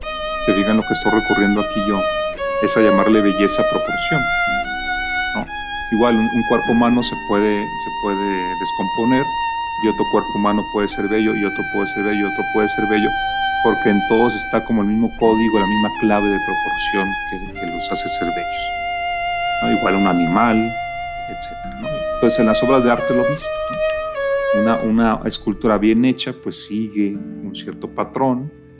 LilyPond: \new Staff \with { instrumentName = "violin" } { \time 4/4 \tempo 4 = 77 dis''4 fis''4 dis''4 cis''4 | dis''4 f''4 fis''4 gis''4~ | gis''4 ais''2.~ | ais''2 g''2~ |
g''2.~ g''8 ais''8~ | ais''8 gis''2 f''4.~ | f''1 | dis''4. cis''8 dis''4 cis''4 | }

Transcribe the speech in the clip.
Se fijan lo que estoy recurriendo aquí yo, es a llamarle belleza proporción. Igual un, cuerpo humano se puede, se puede descomponer y otro cuerpo humano puede ser bello y otro puede ser bello y otro puede ser bello, porque en todos está como el mismo código, la misma clave de proporción que, que los hace ser bellos. ¿no? Igual un animal, etc. Entonces en las obras de arte lo mismo. Una, una escultura bien hecha pues sigue un cierto patrón,